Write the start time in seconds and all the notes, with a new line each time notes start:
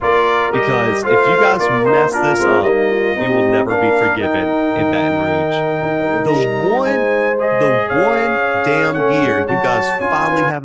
0.00 A#3 F4 A#4 D5
0.52 G3 G4 D#5
1.03 A3 F4 C5 F5
1.58 A#3 A#4 D5
1.85 D#4 C5
2.12 D4 F4 A#4
2.38 G#3 C4
2.61 G3 A#3 D#4 D#5
2.91 F4
3.16 C4 D#4 G4
3.68 A#3 D4 A#4 F5
4.19 D#4 G5
4.76 D#3
5.81 D#4
6.27 A#5
6.34 G3
6.84 G#3 C5 G#5
7.39 G#4 D#5
7.87 C#4 C#5 F5
8.93 A3 C#4 F#5
9.21 G#3
9.47 F#3 F#4 A5
10.00 C#4 F4 G#5
10.27 B4